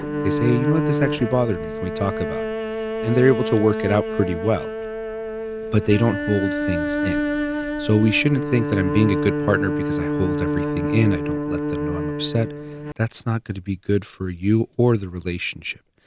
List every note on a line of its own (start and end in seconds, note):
0.00 1.18 D3
1.19 5.89 A3
5.89 8.24 D4
8.24 12.92 D3